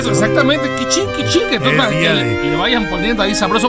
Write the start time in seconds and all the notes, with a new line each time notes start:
0.00 C3 E4 G4 C5
0.53 C4 G4 C5 E5
1.02 B3 D5 G5
1.59 C4 C5 D#5
2.10 D4 F4 A#4 F5
2.64 D#4 G5
2.89 D4
3.15 C4 D#5 G#5
3.42 A#3 C#5
3.53 G#3 C5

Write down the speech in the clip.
Eso, exactamente, quichín, quichín, que entonces para que le, vayan poniendo ahí sabroso.